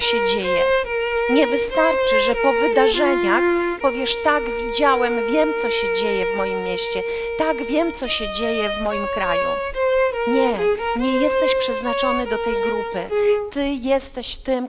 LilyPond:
\new Staff \with { instrumentName = "violin" } { \time 4/4 \tempo 4 = 142 ais'4 c''4 ais'2 | c''4. ais'4 a'8 f'4~ | f'4 ais'2.~ | ais'1~ |
ais'2. dis''4~ | dis''4 cis''2 c''4 | ais'4 gis'8 ais'8 c''2 | cis''4 ais'2 gis'4 | }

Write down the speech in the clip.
się dzieje. Nie wystarczy, że po wydarzeniach powiesz: Tak, widziałem, wiem, co się dzieje w moim mieście, tak, wiem, co się dzieje w moim kraju. Nie, nie jesteś przeznaczony do tej grupy. Ty jesteś tym,